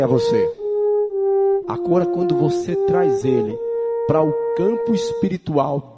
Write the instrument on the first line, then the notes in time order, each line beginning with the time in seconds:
horn
0.00 A#4
0.57 G#4
1.09 G4
1.63 F4
2.67 G4
3.21 G#4
3.49 A#4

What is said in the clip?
é você. Agora, quando você traz ele para o campo espiritual